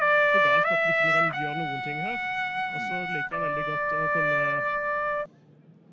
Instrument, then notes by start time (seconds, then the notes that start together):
trumpet
0.00 D5
0.64 E5
1.32 F#5
3.31 D5